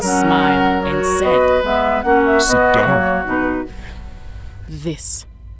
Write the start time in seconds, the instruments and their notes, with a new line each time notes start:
0.00 bassoon F#3, clarinet C#4, oboe A#4, flute F#5
0.82 clarinet F#4, flute C#5
1.22 bassoon B3, oboe B4, flute D#5
1.63 bassoon G#3, clarinet B3, flute E5
2.01 bassoon A#3, clarinet C#4, oboe F#4, flute F#5
2.25 flute E5
2.46 bassoon B3, clarinet B3, flute D#5
2.85 bassoon F#3, clarinet A#3, flute C#5
3.24 bassoon B2, clarinet D#4, flute B4